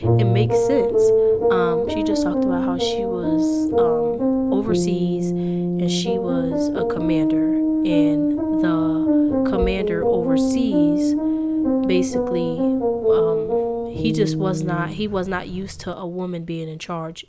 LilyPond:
\new Staff \with { instrumentName = "tuba" } { \time 4/4 \tempo 4 = 129 ais,4 ais4 a4 ais4 | dis'8 d'8 c'4 ais4 dis'4 | ais4 c'4 f2~ | f4 ais8 c'8 d'8 ais8 dis'4~ |
dis'4 d'4 dis'4. d'8 | c'8 ais8 gis8 ais8 c'4 d'4 | dis'4 c'4 b4 c'8 ais8 | a4 ais4 dis2 | }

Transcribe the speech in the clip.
it makes sense. Um, she just talked about how she was um, overseas and she was a commander, and the commander overseas basically um, he just was not he was not used to a woman being in charge